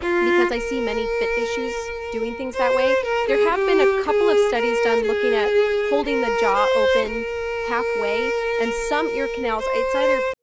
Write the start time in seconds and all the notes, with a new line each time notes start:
0.02 F4
0.50 A#4
2.53 C5
3.03 A#4
3.27 G#4
3.54 G4
4.07 G#4
4.55 A#4
5.03 G#4
6.05 A#4
6.54 C5
7.06 A#4
9.58 C5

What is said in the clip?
because I see many fit issues doing things that way. There have been a couple of studies done looking at holding the jaw open halfway and some ear canals, it's either